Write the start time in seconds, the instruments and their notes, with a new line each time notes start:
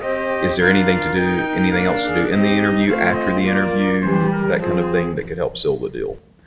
0.00 double bass C4, cello G4, saxophone C5, trumpet D#5
0.57 double bass D4, cello F4, saxophone A#4, trumpet F5
1.15 double bass D#4, cello D#4, trumpet G5
1.71 double bass A#3, cello D4, trumpet F5
2.03 saxophone G#4
2.29 double bass C4, cello D#4, saxophone G4, trumpet D#5
2.88 double bass A3, cello C4, saxophone F4, trumpet F5
3.13 trumpet D#5
3.43 cello A#3, double bass A#3, trumpet D5
4.01 double bass E3, cello G3, saxophone G4, trumpet C5
4.32 trumpet A#4
4.57 double bass F3, cello C4, saxophone F4, trumpet G#4